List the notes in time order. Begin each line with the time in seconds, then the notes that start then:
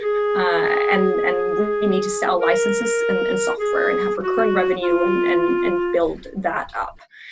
0.00 G#4
2.38 A#4
3.57 G#4
4.20 F#4
4.79 F4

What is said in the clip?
Uh, and and we need to sell licenses and, and, software and have recurring revenue and and and build that up.